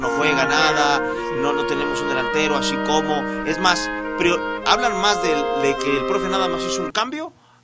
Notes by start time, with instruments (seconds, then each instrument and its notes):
0.00 bassoon A#3, clarinet C#4, oboe F4, flute A#4
0.58 clarinet D#4, flute C5
1.13 clarinet F4, oboe A#4, flute C#5
1.72 bassoon G#3
2.30 bassoon G3, clarinet D#4, flute D#5
3.44 bassoon G#3, oboe G#4, flute C5
4.03 oboe A#4
4.60 clarinet G#4, oboe C5, flute F5
5.20 bassoon A#3
5.75 bassoon C4, clarinet G4, flute D#5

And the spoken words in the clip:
no juega nada, no no tenemos un delantero, así como, es más, pero hablan más de, que el profe nada más hizo un cambio